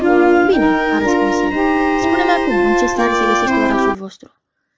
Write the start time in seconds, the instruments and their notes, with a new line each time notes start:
0.00 saxophone A#3, tuba D4, viola F4, clarinet F5
0.52 tuba D#4, saxophone D#4, viola A#4, clarinet G5
1.01 tuba D4, saxophone F4, clarinet A#5
1.50 tuba D#4, saxophone G4, viola C5
2.01 tuba E4
2.48 tuba F4, saxophone F4, clarinet A5
2.96 tuba A#3, viola D5, clarinet G5
3.45 tuba C4, saxophone E4, viola C5
3.71 viola G4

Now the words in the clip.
Bine, a răspuns el. Spune-mi acum în ce stare se găsește orașul vostru.